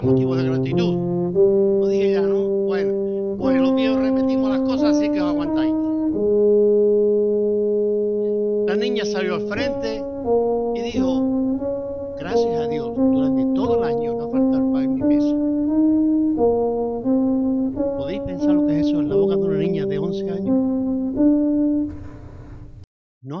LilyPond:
\new Staff \with { instrumentName = "tuba" } { \time 4/4 \tempo 4 = 88 c4 f4 g2~ | g4 c'2 d'4 | dis'4 gis2.~ | gis2 cis'4 ais4 |
c'4 cis'4 ais4 c'4 | ais4 c'4 d'4 dis'4 | ais4 c'4 cis'4 d'4 | g2 c'4 d'4 | }